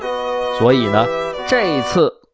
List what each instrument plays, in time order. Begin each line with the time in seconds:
0.00 bassoon B3, trombone F#4, horn B4, violin D#5
0.68 bassoon E3, trombone G4, violin E5
1.33 bassoon B3, trombone F#4, violin D5